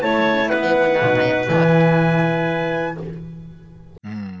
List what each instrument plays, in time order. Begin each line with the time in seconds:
0.00 double bass A3, horn E4, clarinet C#5, trumpet A5
0.49 double bass B3, clarinet B4, trumpet F#5
1.01 double bass B2, horn D#4
1.48 double bass E3, horn E4, trumpet G#5